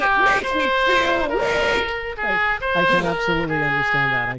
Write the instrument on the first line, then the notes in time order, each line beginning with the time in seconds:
oboe
0.00 G4
0.42 C5
1.29 A#4
2.16 G#4
2.60 C5
3.03 A#4
3.48 G#4